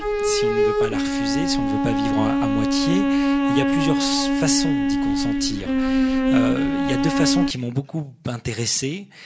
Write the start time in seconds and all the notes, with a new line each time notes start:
0.00 G#4
0.91 C#4
5.65 C4
6.55 C#4